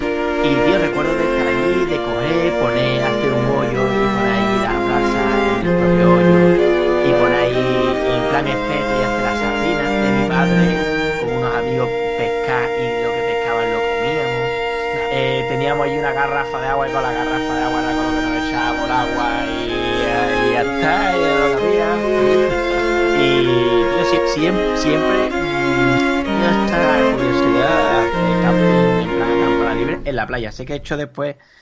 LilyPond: <<
  \new Staff \with { instrumentName = "violin" } { \time 4/4 \tempo 4 = 64 ais'4 c''4 d''2 | e''4 f''4 c''4 d''4 | dis''4 f''2 g''4 | f''1~ |
f''2 g''2~ | g''4 gis''4 f''4 dis''4 | f''4 cis''4 dis''4 f''4 | dis''4 cis''4 c''4 ais'4 | }
  \new Staff \with { instrumentName = "violin" } { \time 4/4 f'1 | g'4 f'8 g'8 gis'2 | g'4 c''4 ais'2~ | ais'1~ |
ais'1~ | ais'4 gis'4. cis''8 c''4~ | c''4 ais'4 gis'8 fis'8 f'4 | ais'8 c''8 f'8 ais'4 a'8 f'4 | }
  \new Staff \with { instrumentName = "viola" } { \time 4/4 d'4 c'4 ais2~ | ais4 c'4 f'2 | dis'2 d'4 dis'4 | d'1~ |
d'2 dis'2~ | dis'2 cis'8 gis'4 fis'8 | f'2 dis'4 cis'4~ | cis'8 c'8 cis'8 dis'16 f'16 dis'4 cis'4 | }
  \new Staff \with { instrumentName = "cello" } { \time 4/4 ais4 a4 ais4 gis4 | g4 gis4 f4 b4 | c'8 ais8 gis4. g8 f8 dis8 | ais1~ |
ais2 dis'2 | cis'4 c'4 cis'4 gis4 | a4 ais4 c'4 cis'4 | g8 a8 ais4 f4 ais,4 | }
>>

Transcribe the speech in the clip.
Y tío, recuerdo de estar allí, de coger, poner, hacer un hoyo y poner allí las brasas en el propio hoyo. Y Claro. poner ahí en plan espeto y hacer la sardina de mi padre con unos amigos pescar y lo que pescaban lo comíamos. Claro. Eh, teníamos allí una garrafa de agua y con la garrafa de agua era con lo que nos echábamos el agua y, eh, y ya está, y era lo que había. y, tío, sie- siem- siempre mm, he tenido esa curiosidad de hacer camping en plan acampada libre en la playa. Sé que he hecho después,